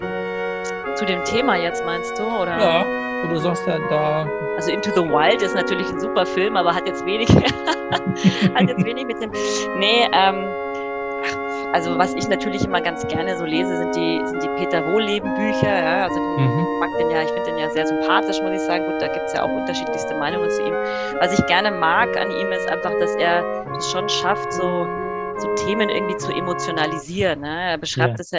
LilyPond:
<<
  \new Staff \with { instrumentName = "trumpet" } { \time 4/4 \tempo 4 = 71 fis''4 f''4 fis''4 dis''4 | cis''4 b'4 ais'4 gis'4~ | gis'2. dis''4 | f''2. fis''4~ |
fis''4 f''4 gis''4 ais''4~ | ais''4 g''2. | gis''8 fis''8 f''8 dis''2~ dis''8 | cis''2 c''4 cis''4 | }
  \new Staff \with { instrumentName = "horn" } { \time 4/4 cis''2. b'4 | ais'4 gis'4 fis'2 | f'2. gis'4~ | gis'2. ais'4 |
gis'2 c''4 ais'4 | d''4 dis''2~ dis''8 cis''8 | c''4 cis''2 c''4 | gis'1 | }
  \new Staff \with { instrumentName = "trombone" } { \time 4/4 ais'4 gis'4 fis'2~ | fis'8 f'8 dis'4 cis'2~ | cis'2. c'4 | cis'1 |
dis'4 cis'4 dis'4 f'4 | ais'2. dis'4 | gis'2 ais'4 gis'8 fis'8 | f'2 dis'4 f'4 | }
  \new Staff \with { instrumentName = "tuba" } { \time 4/4 fis4 cis'8 b8 ais4 b4 | fis4 gis4 ais8 b8 cis'4~ | cis'2. gis4 | cis'2 c'4 ais4 |
c'4 cis'4 c'4 d'4 | ais4 dis'4. cis'8 c'8 ais8 | gis4 cis'4 fis4 gis4 | cis4 f8 fis8 gis4 cis4 | }
>>